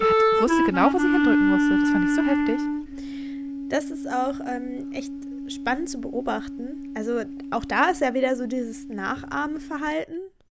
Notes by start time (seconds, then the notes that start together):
0.00 A4
0.47 E4
0.70 C#4
0.95 D4
2.84 C#4